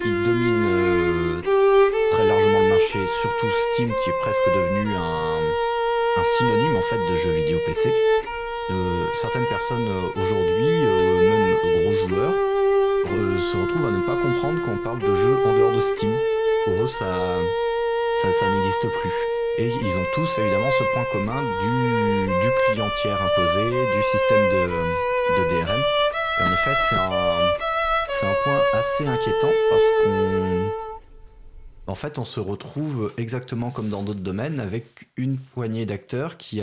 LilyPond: \new Staff \with { instrumentName = "violin" } { \time 4/4 \tempo 4 = 62 f'4. g'8 a'4 ais'4 | c''4 ais'2. | a'8 ais'2 a'4.~ | a'8 g'4 f'2 g'8~ |
g'8 a'4 ais'2~ ais'8~ | ais'8 c''4. ais'4 c''8 d''8~ | d''8 c''4 b'4 d''8 e''4 | d''8 e''8 cis''4 a'2 | }